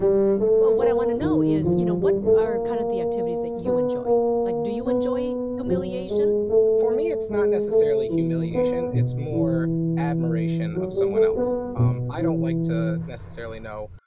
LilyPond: \new Staff \with { instrumentName = "tuba" } { \time 4/4 \tempo 4 = 148 g4 a4 ais4 dis4 | f4 g8 a8 ais2~ | ais4 b4 ais2 | b2 fis4 gis4 |
a2 gis4 a4 | e4 b4 b,4 e4~ | e2~ e8 fis8 g8 a8 | b4 b,4 e2 | }